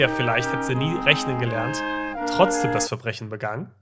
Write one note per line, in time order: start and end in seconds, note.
0.00 0.36 D#4
0.00 0.73 D#4
0.00 0.72 G4
0.00 0.72 A#4
0.39 0.75 C#4
0.72 2.17 G#3
0.72 1.47 C4
0.72 1.44 D#4
0.72 1.43 G#4
1.43 2.15 D#4
1.43 2.16 C5
1.43 2.14 G#5
2.14 2.87 A#3
2.14 2.87 D4
2.14 2.51 A#4
2.14 2.86 F5
2.51 2.87 G#4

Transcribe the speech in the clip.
ja vielleicht, hätte sie nie rechnen gelernt, trotzdem das Verbrechen begangen.